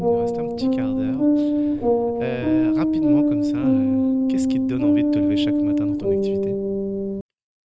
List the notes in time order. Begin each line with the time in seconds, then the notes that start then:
0.00 A#3
0.61 C4
1.17 D4
1.82 A#3
2.42 D#4
3.01 D4
3.61 C4
4.78 D4
6.02 G3